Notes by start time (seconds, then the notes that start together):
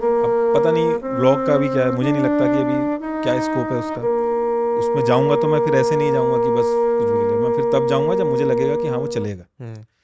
0.00 A#3
1.00 C4
2.00 D4
3.00 D#4
4.01 A#3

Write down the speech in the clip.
अब पता नहीं व्लॉग का भी क्या है मुझे नहीं लगता कि अभी क्या स्कोप है उसका। उसमें जाऊँगा तो मैं फिर ऐसे नहीं जाऊँगा कि बस कुछ भी लिया। मैं फिर तब जाऊँगा जब मुझे लगेगा कि हाँ वो चलेगा। हम्म,